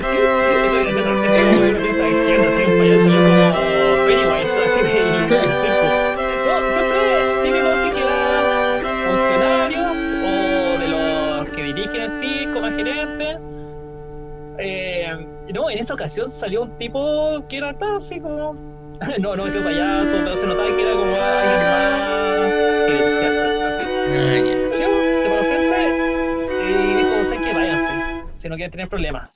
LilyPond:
<<
  \new Staff \with { instrumentName = "violin" } { \time 4/4 \tempo 4 = 68 e''4 d''4 c''4. d''8 | e''4 fis''4 g''4 e''4~ | e''8 f''8 g''4 e''4 g''4~ | g''4 fis''2.~ |
fis''1~ | fis''1 | g''4 fis''2. | gis''2 fis''4 gis''4 | }
  \new Staff \with { instrumentName = "violin" } { \time 4/4 c''4 b'4 c''4 a'8 b'8 | c''2 d''4 c''4~ | c''4 d''4 c''4 a'4~ | a'1~ |
a'1~ | a'2. d''4~ | d''2. b'4~ | b'1 | }
  \new Staff \with { instrumentName = "viola" } { \time 4/4 g'4. f'8 e'4 f'4 | g'4 a'4 g'2~ | g'2. e'4~ | e'4 d'2.~ |
d'1~ | d'2~ d'8 e'8 fis'4 | b'4 a'2 fis'4 | e'2 fis'4 e'4 | }
  \new Staff \with { instrumentName = "cello" } { \time 4/4 c'4 g4 a4 f4 | c'4 b8 a8 b4 c'4~ | c'4 b4 c'4 cis'4~ | cis'4 d'2 d4~ |
d1~ | d2 d'4 ais4 | b8 cis'8 d'2 dis'4 | e'2 dis'4 e'4 | }
>>